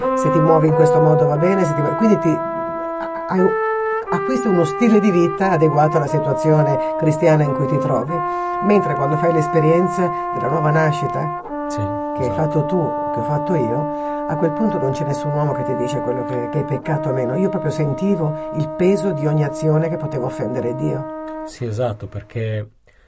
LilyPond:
\new Staff \with { instrumentName = "trombone" } { \time 4/4 \tempo 4 = 89 c'4 b4 e'2~ | e'4 a'4 g'2 | f'4 dis'2 c'4 | f'1~ |
f'4 d'2.~ | d'1~ | d'4 dis'2.~ | dis'1 | }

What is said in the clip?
Se ti muovi in questo modo va bene, se ti... quindi ti, hai, acquisti uno stile di vita adeguato alla situazione cristiana in cui ti trovi, mentre quando fai l'esperienza della nuova nascita, sì, che esatto. hai fatto tu, che ho fatto io, a quel punto non c'è nessun uomo che ti dice quello che, che è peccato o meno. Io proprio sentivo il peso di ogni azione che poteva offendere Dio. Sì, esatto, perché